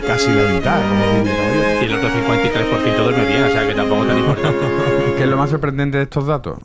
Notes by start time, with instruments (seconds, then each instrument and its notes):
0.00 cello C#4, viola C#4, violin G#4 F5
0.59 cello G3, viola A#3, violin A#4 D#5
1.24 cello G#3, viola D#4, violin C5 G#5
1.87 cello A#3, viola C#4, violin A#4 F#5
2.22 violin F5
2.48 cello C4, viola D#4, violin D#5
2.81 violin G#4
3.10 viola C#4, cello C#4, violin F5
3.72 cello G#3, viola C4, violin D#5
4.02 violin F#4
4.34 cello C#3, viola G#3, violin F4 C#5